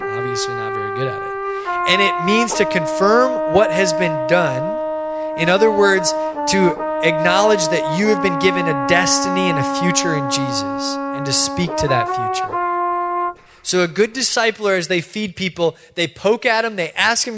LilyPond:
\new Staff \with { instrumentName = "trombone" } { \time 4/4 \tempo 4 = 144 g'1 | f'2 dis'2~ | dis'1~ | dis'4~ dis'16 d'4 dis'4 d'8.~ |
d'16 dis'2. cis'8.~ | cis'1~ | cis'1 | dis'8 f'8 fis'4 f'2 | }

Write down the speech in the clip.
obviously not very good at it. And it means to confirm what has been done. In other words, to acknowledge that you have been given a destiny and a future in Jesus and to speak to that future. So, a good discipler, as they feed people, they poke at them, they ask them